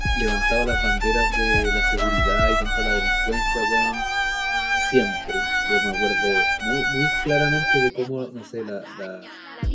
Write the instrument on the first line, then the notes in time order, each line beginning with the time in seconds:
violin
0.00 G#5
0.67 F#5
1.00 A5
1.32 G#5
1.64 F#5
1.98 E5
2.65 F#5
3.31 A5
3.93 G5
5.28 F#5
5.93 G5
6.59 F#5
7.28 G5